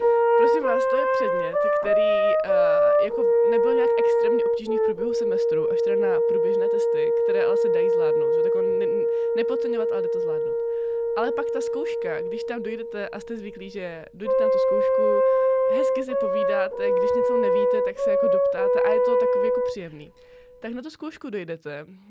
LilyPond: \new Staff \with { instrumentName = "horn" } { \time 4/4 \tempo 4 = 97 ais'4 c''4. d''8 dis''4 | d''4 ais'2~ ais'8 a'8 | ais'1~ | ais'1~ |
ais'1~ | ais'2. c''4~ | c''2 cis''4 b'4~ | b'4 cis''4 b'2 | }